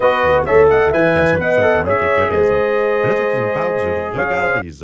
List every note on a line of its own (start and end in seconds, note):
0.00 0.46 B3
0.00 0.47 F#4
0.00 0.44 B4
0.00 0.44 D#5
0.44 0.93 A3
0.44 0.92 A4
0.44 0.67 C#5
0.44 0.68 E5
0.69 0.90 D#5
0.69 0.92 F#5
0.90 1.38 E3
0.90 1.61 B4
0.90 1.36 E5
0.90 1.39 G#5
1.38 1.83 B3
1.38 1.84 D#5
1.38 1.86 F#5
1.61 1.84 A4
1.83 2.29 C#4
1.83 4.62 G#4
1.83 2.30 C#5
1.83 2.31 E5
2.30 4.15 G#3
2.30 4.13 C5
2.30 4.15 D#5
4.13 4.61 C#4
4.13 4.37 C#5
4.13 4.62 F5
4.38 4.61 C5